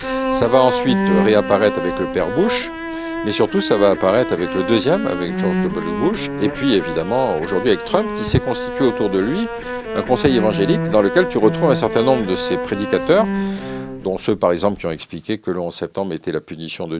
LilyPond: \new Staff \with { instrumentName = "cello" } { \time 4/4 \tempo 4 = 137 c'4 b4 g4 c'4~ | c'4 b4 e'2 | dis'4 e'4 c'4 cis'4 | fis4 gis4 cis4 cis'8 b8 |
ais4 b8 ais8 gis4 b4~ | b4 ais4 b8 a8 gis8 fis8 | e4 b4 e4 a4 | b4 c'4 g4 c4 | }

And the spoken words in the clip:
Ça va ensuite réapparaître avec le père Bush, mais surtout ça va apparaître avec le deuxième, avec George W. Bush, et puis évidemment aujourd'hui avec Trump, qui s'est constitué autour de lui un conseil évangélique dans lequel tu retrouves un certain nombre de ces prédicateurs dont ceux par exemple qui ont expliqué que le 11 septembre était la punition de